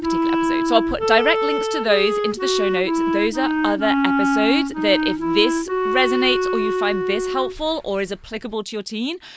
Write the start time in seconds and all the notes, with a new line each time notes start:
0.00 E4
0.98 A4
1.86 G#4
2.37 F#4
2.83 E4
3.30 D#4
3.76 C#4
4.70 D#4
5.17 E4
5.65 F#4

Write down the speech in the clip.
particular episode. So I'll put direct links to those into the show notes. Those are other episodes that if this resonates or you find this helpful or is applicable to your teen,